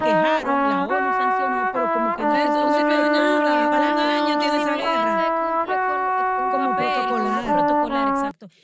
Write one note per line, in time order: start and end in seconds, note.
0.00 0.42 D#4
0.45 0.89 C#4
0.89 1.75 F#4
1.75 2.18 E4
2.19 4.82 D4
4.84 5.68 E4
5.68 7.43 F#4
7.46 7.88 D4
7.88 8.31 C#4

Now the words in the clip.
quejaron, la ONU sancionó, pero como que no Eso no un sirvió de nada. Para- un año ONU tiene esa guerra. cumple con eh, un Como papel, un protocolar. protocolar, exacto.